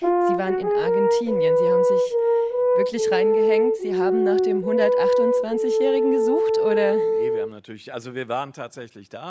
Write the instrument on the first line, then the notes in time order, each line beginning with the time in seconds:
horn
0.02 F4
0.44 F#4
0.62 G#4
0.83 A#4
1.26 B4
2.10 A#4
2.50 B4
2.95 A4
3.79 F#4
4.62 B4
5.48 A4